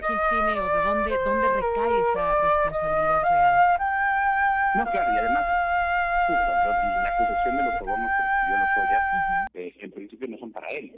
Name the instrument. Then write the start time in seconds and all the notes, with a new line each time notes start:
flute
0.01 D#5
0.55 D5
1.09 C5
1.61 A#4
2.15 D5
2.71 D#5
3.23 F5
3.78 G5
4.84 F5
7.86 G5